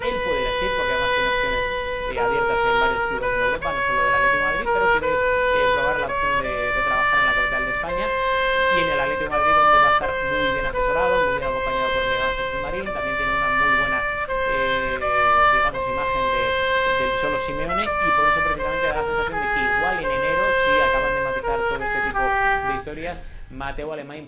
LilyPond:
\new Staff \with { instrumentName = "oboe" } { \time 4/4 \tempo 4 = 84 b'2. ais'4~ | ais'8 b'8 cis''4. ais'8 b'4~ | b'8 cis''8 d''2 c''4~ | c''4 d''4 c''4 b'4 |
c''2 d''2 | c''4 d''4 c''2~ | c''8. e''16 d''4 c''8 ais'8 gis'4 | c''2 ais'8 gis'8 g'4 | }